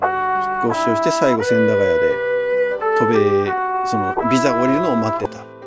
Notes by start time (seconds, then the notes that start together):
0.03 F#4
0.69 E4
1.39 B4
2.81 A4
3.14 G4
3.47 F#4
4.19 E4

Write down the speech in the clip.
引っ越しをして最後千駄ヶ谷で渡米、そのビザが降りるのを待ってた。